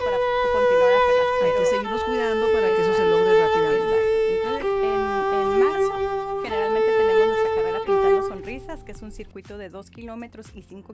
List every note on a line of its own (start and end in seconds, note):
0.00 1.83 B4
1.83 4.60 A4
4.61 6.46 G4
6.49 7.85 A4
7.85 8.31 G4